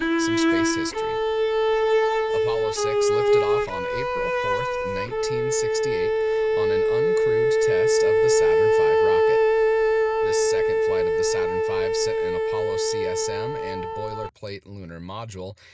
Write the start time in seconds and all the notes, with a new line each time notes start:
0.00 E4
0.94 A4
2.75 G#4
3.68 B4
5.09 A4